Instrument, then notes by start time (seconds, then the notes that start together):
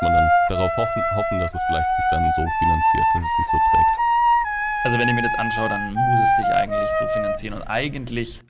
flute
0.00 F5
0.52 E5
1.52 F#5
2.45 A5
3.22 A#5
3.47 A5
3.96 A#5
4.44 G#5
5.95 G5
6.42 F5
6.67 D#5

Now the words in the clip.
man dann darauf hoffen, hoffen, dass es vielleicht sich dann so finanziert, dass es sich so trägt. Also wenn ich mir das anschaue, dann muss es sich eigentlich so finanzieren und eigentlich,